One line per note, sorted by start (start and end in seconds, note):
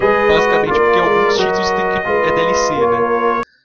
0.00 0.66 G#3
0.00 0.33 G#4
0.00 0.68 B4
0.00 0.67 D#5
0.35 0.66 F#4
0.66 1.04 A#3
0.66 1.35 F4
0.66 2.06 A#4
0.66 1.38 D5
1.04 1.36 G#3
1.36 2.05 F#3
1.36 2.04 F#4
1.36 2.77 D#5
2.04 2.74 G#3
2.04 3.42 F4
2.04 2.75 B4
2.75 3.43 A#3
2.75 3.43 A#4
2.75 3.43 C#5